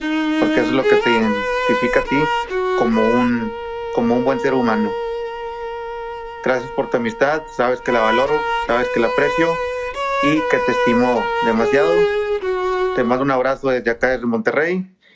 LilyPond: \new Staff \with { instrumentName = "violin" } { \time 4/4 \tempo 4 = 145 dis'2 gis'8 ais'8 b'4~ | b'4 ais'4 fis'4 b'4 | ais'1~ | ais'1~ |
ais'2. b'4 | ais'4 b'2. | cis''4 b'2 ais'4 | gis'2 fis'2 | }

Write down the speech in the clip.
porque eso es lo que te identifica a ti como un, como un buen ser humano. Gracias por tu amistad, sabes que la valoro, sabes que la aprecio y que te estimo demasiado. Te mando un abrazo desde acá desde Monterrey